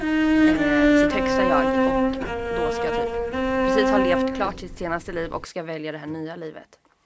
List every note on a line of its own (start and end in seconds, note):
0.00 0.56 D#4
0.56 1.10 D4
1.10 2.21 C4
2.26 3.32 A#3
3.32 4.43 C4